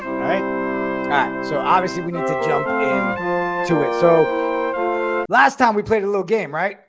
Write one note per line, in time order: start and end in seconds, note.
0.00 2.10 C3
0.00 2.11 G3
0.00 2.11 E4
0.00 2.11 C5
2.10 2.37 C4
2.10 2.61 G4
2.10 3.70 C5
2.10 2.66 E5
2.38 2.63 A#3
2.61 2.89 A3
2.61 3.13 C4
2.61 3.16 F5
2.89 3.16 G3
3.16 3.68 F3
3.16 4.22 F4
3.16 3.68 A5
3.68 4.73 A#3
3.68 4.21 D5
3.68 4.73 G5
4.21 4.73 E4
4.21 5.25 C5
4.73 5.25 A3
4.73 5.25 F4
4.73 5.25 F5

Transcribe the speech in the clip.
All right. All right. So obviously we need to jump in to it. So last time we played a little game, right?